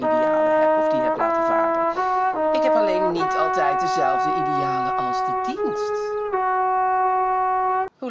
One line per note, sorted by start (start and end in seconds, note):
0.01 1.18 D#4
1.18 1.96 E4
1.96 2.34 F#4
2.34 3.13 D#4
3.19 5.56 F#4
5.56 6.32 G#4
6.32 7.88 F#4